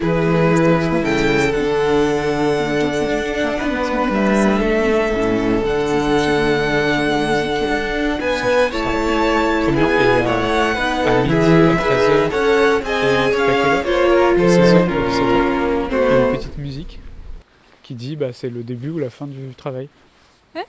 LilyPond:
<<
  \new Staff \with { instrumentName = "violin" } { \time 4/4 \tempo 4 = 117 b'2 g''4 fis''4~ | fis''1 | e''2. fis''4~ | fis''1 |
gis''4 a''2 gis''4 | fis''2 e''2 | fis''4 gis''4 f''4 cis''4 | c''4 ais'2 c''4 | }
  \new Staff \with { instrumentName = "violin" } { \time 4/4 gis'2 a'2~ | a'2. b'4~ | b'4 a'2.~ | a'1 |
b'4 cis''2 gis'4 | cis''4 b'8 a'8 gis'4 b'4 | cis''4 dis''4 cis''4 c''8 ais'8 | a'4 f'2 fis'4 | }
  \new Staff \with { instrumentName = "viola" } { \time 4/4 e'2. d'4~ | d'1~ | d'2 cis'4 d'4~ | d'1~ |
d'4 e'2.~ | e'4 dis'4 e'4 gis'4 | a'4 gis'2 f'4~ | f'8 dis'8 cis'2 c'16 b8. | }
  \new Staff \with { instrumentName = "cello" } { \time 4/4 e2 cis4 d4~ | d2 d'4 b4 | g4 a4 a,4 d4~ | d2. d'4 |
b4 a2 b4 | a4 b4 e4 e'16 dis'8. | cis'4 c'4 cis'4 ais4 | f4 ais,4 ais4 a4 | }
>>